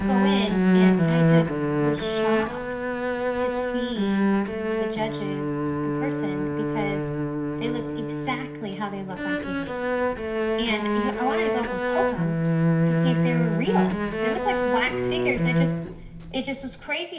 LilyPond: \new Staff \with { instrumentName = "cello" } { \time 4/4 \tempo 4 = 121 g4 fis4 e4 d4 | a4 b2. | g4 a4 d2~ | d1~ |
d2~ d8 d'8 cis'8 b8~ | b8 a4 gis4 a4 b8~ | b8 e2. fis8 | gis8 a8 b4 b,4 e4 | }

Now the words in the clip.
go in, and I just was shocked to see the judges in person because they looked exactly how they look on TV. And I wanted to go up and poke them to see if they were real. They look like wax figures. They're just, it just was crazy